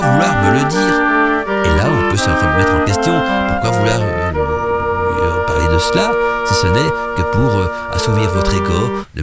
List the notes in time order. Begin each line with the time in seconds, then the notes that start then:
0.00 G3 A#3 D4 G4
0.34 A3 C4
0.70 A#3 D4 G4 D5
1.07 A3
1.45 G3 G4 A#4
1.81 F4 A4
2.15 C4 D#4 G4 D#5
2.53 A#3 D4
2.87 A3 C4 C5 F5
3.27 G3
3.60 F3 F4 A#4
3.97 A4 D#5
4.32 A#3 A#4 D5
7.95 A3
8.31 G3 G4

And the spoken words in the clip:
vouloir me le dire? Et là, on peut se remettre en question. Pourquoi vouloir euh, lui euh, parler de cela, si ce n'est que pour euh, assouvir votre ego de